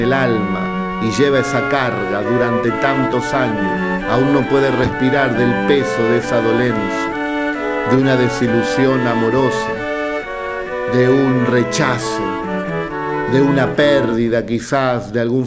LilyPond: <<
  \new Staff \with { instrumentName = "trumpet" } { \time 4/4 \tempo 4 = 135 fis''2. f''4 | fis''4 d''4 e''4 fis''8 g''8 | a''4 g''2 fis''4 | g''4 fis''4 g''4 e''4 |
fis''4 e''4 fis''4 g''4 | a''2 fis''2 | d''2 e''4 cis''4 | d''4 cis''8 b'4. a'4 | }
  \new Staff \with { instrumentName = "saxophone" } { \time 4/4 cis''1~ | cis''4 b'4 a'2~ | a'4 b'4 a'2 | b'4 c''4 b'4 a'4~ |
a'4 gis'4 a'4 b'4 | a'4 cis''4 d''4 cis''4 | b'2. a'4~ | a'8 gis'8 a'4. gis'8 e'4 | }
  \new Staff \with { instrumentName = "cello" } { \time 4/4 ais'2. gis'4 | fis'2 e'4 d'4~ | d'8 cis'8 d'4 e'4 d'4~ | d'4 a'4 d'4 e'4 |
d'4 b4 cis'4 d'4 | e'4 a'2 fis'4~ | fis'2 e'2 | d'8 e'8 fis'4 e'8. d'16 cis'4 | }
  \new Staff \with { instrumentName = "cello" } { \time 4/4 fis2. cis'4 | ais4 b4 cis'4 d'4 | fis4 b4 cis'4 d'4 | g4 a4 b4 cis'4 |
d'2 cis'4 b4 | cis'4 a4 d'4 ais4 | b4. a8 gis4 a8 cis'8 | fis8 e8 d4 e4 a,4 | }
>>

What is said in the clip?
el alma y lleva esa carga durante tantos años, aún no puede respirar del peso de esa dolencia, de una desilusión amorosa, de un rechazo, de una pérdida quizás de algún